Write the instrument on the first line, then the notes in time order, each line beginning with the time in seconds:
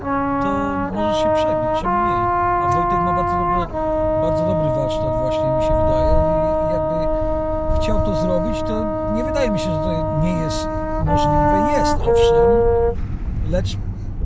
trombone
0.00 C#4
0.93 D#4
1.83 F4
3.69 D#4
11.06 D4
12.03 A#3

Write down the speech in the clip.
to możesz się przebić. Czemu nie? A Wojtek ma bardzo dobre, bardzo dobry warsztat właśnie mi się wydaje i jakby chciał to zrobić, to nie wydaje mi się, że to nie jest możliwe. Jest owszem, lecz